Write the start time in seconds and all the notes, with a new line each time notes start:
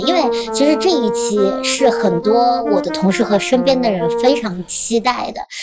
0.00 C4
0.21 A#3
0.45 A3
0.89 A#3
1.35 C4
1.77 A#3
2.22 C4
2.64 D4
2.88 D#4
3.09 F4
3.53 F3
3.98 A#3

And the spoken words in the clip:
因为其实这一期是很多我的同事和身边的人非常期待的。